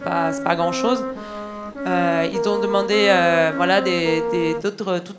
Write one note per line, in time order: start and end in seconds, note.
0.00 0.58 C#4
0.58 1.14 C4
1.14 1.72 G#3
1.73 2.31 C#4
2.32 2.90 A#3
2.90 3.47 C4
3.47 3.73 C#4
3.73 4.02 C4
4.03 4.61 A#3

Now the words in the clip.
pas, pas grand-chose. Euh, ils ont demandé euh, voilà, tout